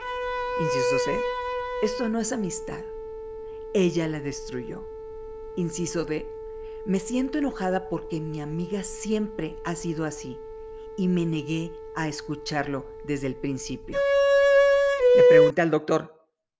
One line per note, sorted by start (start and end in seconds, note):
0.00 2.12 B4
2.12 13.91 A4
13.92 14.99 C#5
14.99 15.50 B4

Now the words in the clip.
Inciso C. Esto no es amistad. Ella la destruyó. Inciso de, me siento enojada porque mi amiga siempre ha sido así y me negué a escucharlo desde el principio. Le pregunté al doctor,